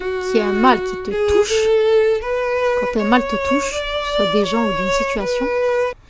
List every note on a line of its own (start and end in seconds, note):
0.00 1.10 F#4
1.11 1.48 G#4
1.48 2.21 A4
2.21 2.95 B4
2.98 3.72 C#5
3.72 4.43 D5
4.43 5.18 C#5
5.20 5.93 B4